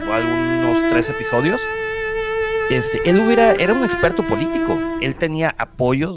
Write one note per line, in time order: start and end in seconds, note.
0.00 1.02 E4
1.02 3.06 A4
3.06 3.57 G4
3.58 4.09 F4
4.09 5.10 E4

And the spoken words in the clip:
algunos tres episodios. Este, él hubiera, era un experto político. Él tenía apoyo